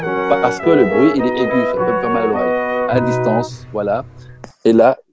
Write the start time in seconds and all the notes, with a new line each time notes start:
0.00 F#3 C#4 A#4 F#5
0.58 G#3 B3 G#4 E5
0.87 A#3 C#4
1.16 B3 D#4 F#4 D#5
1.47 E4 B4
1.77 F#3 F#4 C#5
2.05 A#4
2.32 B3 B4 D#5
2.88 B2 D#4 F#4 B4